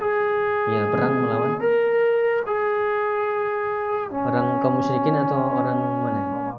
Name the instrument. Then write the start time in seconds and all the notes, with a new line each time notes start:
trombone
0.00 G#4
1.60 A#4
2.46 G#4
4.10 C#4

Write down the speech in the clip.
Ya, perang melawan orang kaum musyrikin atau orang mana?